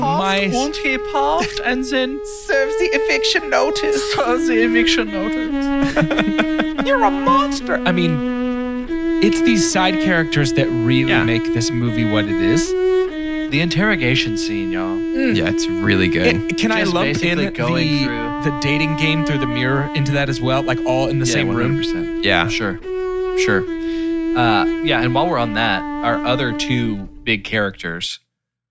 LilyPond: \new Staff \with { instrumentName = "viola" } { \time 4/4 \tempo 4 = 71 gis'2. a'4 | gis'4 e'4 dis'8 cis'8 dis'4 | cis'4 b4. e'4 dis'8 | e'2 dis'8 e'8 fis'8 dis'8 |
e'1~ | e'4 d'2. | e'2. fis'4 | e'2 d'2 | }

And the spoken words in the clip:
mice. Und he puffed and then Serves the eviction notice. serves the eviction notice. You're a monster. I mean, it's these side characters that really Yeah. make this movie what it is. The interrogation scene, y'all. Yeah, it's really good. It- can I Just lump in going the, through- the dating game through the mirror into that as well? Like all in the yeah, same room? 100%. yeah. Sure. Sure. Uh, yeah. And while we're on that, our other two big characters,